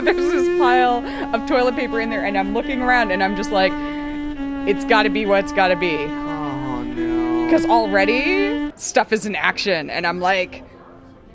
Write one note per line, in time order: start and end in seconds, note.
0.00 0.86 F4
0.86 2.60 C#4
2.62 4.36 D4
4.36 5.23 C#4
5.24 6.96 D4
6.96 7.83 E4
7.83 8.70 D4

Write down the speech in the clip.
There's this pile of toilet paper in there, and I'm looking around, and I'm just like, it's got to be what it's got to be. Oh no. Because already stuff is in action, and I'm like